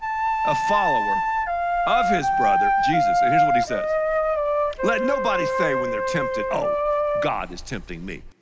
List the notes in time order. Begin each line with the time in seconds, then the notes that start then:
0.00 A5
1.46 F5
2.21 G5
2.92 F5
3.67 D#5
4.36 D5
4.78 C5
6.59 D5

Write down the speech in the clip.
a follower of his brother, Jesus. And here's what he says Let nobody say when they're tempted, oh, God is tempting me.